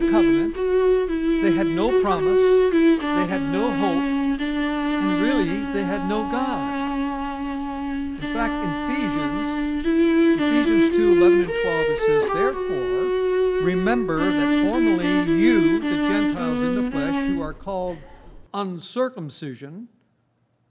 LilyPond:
\new Staff \with { instrumentName = "viola" } { \time 4/4 \tempo 4 = 110 e'4 fis'4 e'4. fis'16 g'16 | fis'4 e'8 d'8 cis'2 | d'2 cis'2~ | cis'2. d'4~ |
d'2 e'4 d'8 e'8 | f'4 ais'4 a'8 g'8 fis'4~ | fis'2 d'4 e'8 d'8 | e'4 d'4 b4 cis'4 | }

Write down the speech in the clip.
covenant, they had no promise, they had no hope, and really they had no God. In fact, in Ephesians, Ephesians 2 11 and 12, it says, Therefore, remember that formerly you, the Gentiles in the flesh, who are called uncircumcision,